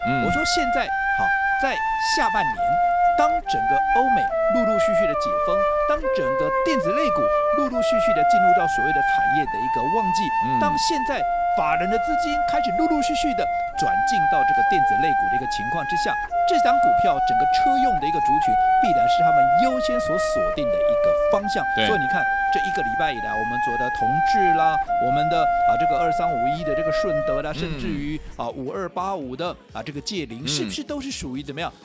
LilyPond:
\new Staff \with { instrumentName = "flute" } { \time 4/4 \tempo 4 = 70 f''4 g''4 a''4 f''4 | g''4 e''4 d''4 c''4 | d''4 e''8 f''8 g''4 a''4~ | a''4 f''2. |
g''2 gis''4 f''4 | fis''4 gis''8 fis''8 f''4 dis''4 | d''4 g''2 gis''4 | g''4 f''2 dis''4 | }